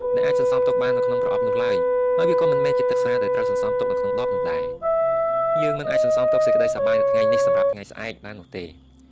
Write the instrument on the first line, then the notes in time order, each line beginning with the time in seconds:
horn
0.00 B4
4.81 E5
5.82 D#5
6.76 C#5